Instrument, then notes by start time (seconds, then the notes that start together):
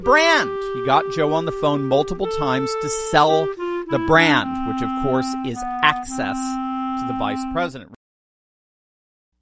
clarinet
0.02 G4
2.21 A4
3.27 G4
3.56 F4
3.85 E4
4.14 D4
4.40 C4
5.51 B3
6.07 C4